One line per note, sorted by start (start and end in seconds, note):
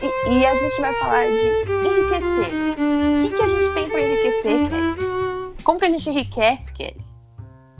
0.00 0.83 C5
0.83 1.10 A#4
1.10 1.66 A4
1.66 2.20 G4
2.20 2.48 F4
2.49 2.77 D#4
2.77 3.30 D4
3.30 3.86 G4
3.89 4.44 A4
4.45 4.70 D4
4.70 4.96 E4
4.96 5.52 F#4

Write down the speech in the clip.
E, e a gente vai falar de enriquecer. O que, que a gente tem para enriquecer, Kelly? Como que a gente enriquece, Kelly?